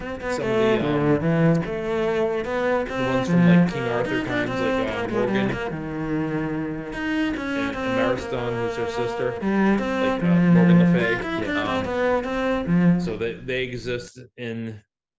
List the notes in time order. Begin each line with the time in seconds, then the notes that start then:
0.00 C4
0.21 B3
0.41 A3
0.81 D3
1.20 E3
1.65 A3
2.44 B3
2.89 C4
3.27 F3
3.68 A#3
4.05 D#4
4.28 D4
4.47 C4
4.88 A#3
5.09 G#3
5.28 G3
5.52 A#3
5.71 D#3
6.92 D#4
7.36 C#4
7.73 C4
8.19 A#3
9.41 G3
9.78 C4
10.20 F3
11.00 F4
11.22 E4
11.45 D4
11.65 C4
11.84 B3
12.24 C4
12.66 F3